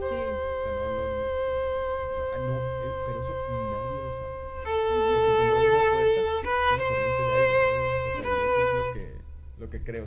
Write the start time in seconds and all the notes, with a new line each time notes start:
0.00 C5
4.65 A4
6.44 B4
6.79 C5
8.23 B4